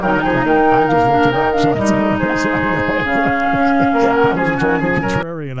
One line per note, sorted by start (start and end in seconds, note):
0.00 0.22 F#3
0.00 1.10 D#4
0.00 0.23 A#4
0.00 0.12 G5
0.14 0.21 A#5
0.21 0.44 F3
0.21 0.45 G#4
0.21 0.32 G5
0.36 0.47 A#5
0.44 0.87 D#3
0.44 2.17 A#4
0.44 0.87 G5
0.87 1.33 A#3
0.87 1.31 F5
1.10 1.31 D4
1.31 1.77 D#3
1.31 1.52 D#4
1.31 1.52 G5
1.52 1.74 D4
1.52 1.74 F5
1.74 2.20 G3
1.74 3.03 D#4
1.74 2.17 D#5
2.17 2.62 G#3
2.17 3.91 G#4
2.17 3.05 C5
2.62 3.04 G#2
3.03 3.48 C#3
3.03 5.21 C#4
3.03 4.13 F5
3.52 3.92 C#4
3.92 4.35 A#3
3.92 4.35 A#4
4.13 4.35 F#5
4.35 4.57 F3
4.35 4.56 G#4
4.35 5.23 G#5
4.57 4.80 D#3
4.57 4.78 F#4
4.79 5.01 F3
4.79 5.00 G#4
5.01 5.23 F#3
5.01 5.23 A#4